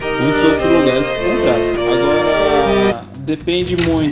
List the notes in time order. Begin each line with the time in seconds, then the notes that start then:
0.00 D#4 G4 A#4 D#5
0.30 D4
0.58 C4 C5
0.91 A#3
1.15 A3 F4
1.76 A#3 A#4 D5
2.32 A3 G4
2.64 G3 D#5